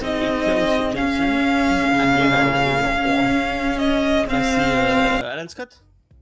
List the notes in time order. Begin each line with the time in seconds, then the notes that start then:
0.00 C4 D#4 G#4 D#5
0.95 C#4 F5
1.91 C#3
2.85 C#4
3.78 D#5
4.26 C4 F5